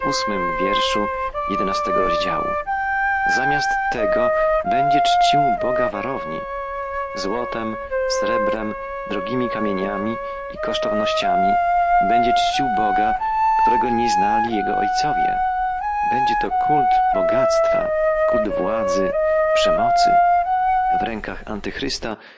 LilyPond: \new Staff \with { instrumentName = "flute" } { \time 4/4 \tempo 4 = 91 c''2 d''2 | g''2 dis''4 f''4~ | f''8 dis''8 cis''2. | c''4 cis''2. |
dis''4 f''2 fis''4 | a''4 gis''4 fis''2 | gis''4 fis''4 e''4 dis''4 | cis''4 dis''4 f''4 fis''4 | }